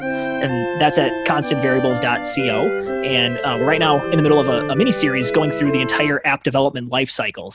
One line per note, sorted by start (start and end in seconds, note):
0.00 0.47 C4
0.00 0.48 E4
0.00 1.41 C5
0.00 0.48 G5
0.48 0.95 F4
0.48 1.19 F4
0.48 1.42 A5
0.95 1.41 E4
1.19 1.40 E4
1.40 2.35 B3
1.40 2.35 D4
1.40 2.35 D5
1.40 1.89 G5
1.90 2.84 F5
2.36 2.84 G3
2.36 3.31 G4
2.36 2.83 B4
2.85 3.10 C4
2.85 4.73 C5
2.85 3.80 E5
3.10 3.33 B3
3.33 3.53 A3
3.33 4.00 A4
3.53 3.77 G3
3.77 3.99 F3
3.77 5.21 D5
3.99 4.23 E3
3.99 4.24 G4
4.25 4.49 F3
4.25 4.73 A4
4.51 4.73 D3
4.73 5.18 G3
4.73 5.21 G4
4.73 5.67 B4
5.18 5.65 G#3
5.18 6.11 E4
5.18 5.64 E5
5.64 6.11 A3
5.64 6.11 C5
5.70 6.11 A4